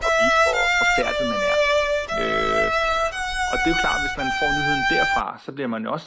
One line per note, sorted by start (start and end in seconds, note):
0.02 0.53 E5
0.53 1.02 F5
1.02 2.07 D5
2.08 3.11 E5
3.11 4.15 F#5
4.18 5.21 G5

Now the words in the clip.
at vise, hvor forfærdet man er. Øh, og det er jo klart, hvis man får nyheden derfra, så bliver man jo også